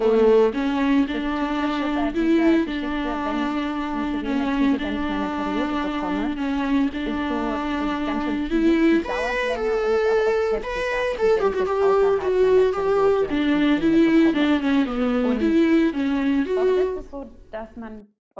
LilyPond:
\new Staff \with { instrumentName = "viola" } { \time 4/4 \tempo 4 = 113 a4 cis'4 d'2 | e'4 d'2. | cis'4 d'2. | cis'4 d'2. |
e'4 b'4 a'2 | b'4 a'8 g'16 fis'16 g'4 fis'4 | g'4 d'4 e'4 d'8 cis'8 | b4 e'4 cis'4 fis'4 | }